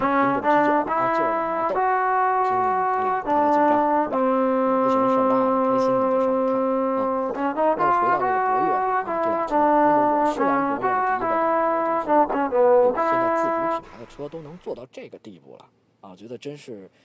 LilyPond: \new Staff \with { instrumentName = "trombone" } { \time 4/4 \tempo 4 = 139 cis'4 d'4 e'2 | fis'2.~ fis'8 d'8~ | d'4. c'2~ c'8~ | c'1~ |
c'4 cis'8 dis'8 f'4 fis'4~ | fis'4 e'4 d'2 | cis'4 fis'4 e'2 | d'8 cis'8 b4 e'2 | }